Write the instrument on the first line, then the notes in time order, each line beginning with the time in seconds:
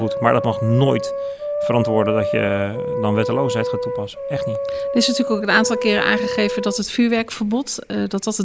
horn
0.00 C#5
1.39 D5
2.72 B4
4.13 C#5
5.47 B4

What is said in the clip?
goed. Maar dat mag nooit verantwoorden dat je dan wetteloosheid gaat toepassen. Echt niet. Er is natuurlijk ook een aantal keren aangegeven dat het vuurwerkverbod, uh, dat dat de